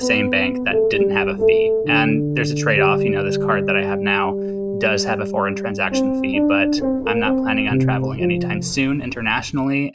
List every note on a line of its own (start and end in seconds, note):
0.00 0.68 B3
0.71 0.92 A3
0.92 1.37 G3
1.39 1.84 A3
1.84 2.74 D3
2.74 5.90 G3
5.90 6.33 C4
6.33 6.78 D4
6.80 7.03 C4
7.05 7.24 A#3
7.24 7.69 C4
7.69 8.14 C3
8.19 8.64 F3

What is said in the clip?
same bank that didn't have a fee. And there's a trade off. You know, this card that I have now does have a foreign transaction fee, but I'm not planning on traveling anytime soon internationally.